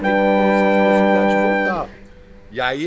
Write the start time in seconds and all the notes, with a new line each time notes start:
0.00 G3 D4 B4 G5